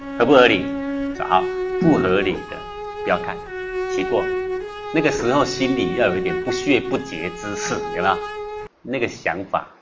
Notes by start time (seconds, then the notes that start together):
0.00 C#4
1.14 F#4
2.34 G#4
3.46 F#4
4.60 G#4
5.21 F#4
6.93 G#4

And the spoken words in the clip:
合不合理？好，不合理的不要看，骑过。那个时候心里要有一点不屑不洁之事，有没有？那个想法